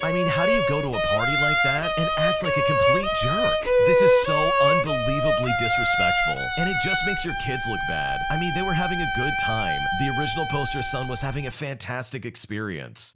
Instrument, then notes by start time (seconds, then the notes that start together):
violin
0.00 C#5
0.93 D#5
1.18 F5
1.82 D#5
2.44 C#5
3.02 D#5
3.65 B4
4.24 C#5
4.86 D#5
5.45 F5
6.36 F#5
7.28 G5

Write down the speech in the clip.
I mean, how do you go to a party like that and act like a complete jerk? This is so unbelievably disrespectful, and it just makes your kids look bad. I mean, they were having a good time. The original poster's son was having a fantastic experience.